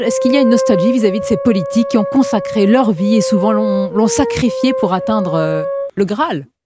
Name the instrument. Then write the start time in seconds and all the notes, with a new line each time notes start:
horn
0.00 C5
0.97 C#5
2.96 C5
3.91 A#4
4.44 C5
4.93 C#5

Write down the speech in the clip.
Est-ce qu'il y a une nostalgie vis-à-vis de ces politiques qui ont consacré leur vie et souvent l'ont sacrifié pour atteindre euh, le Graal?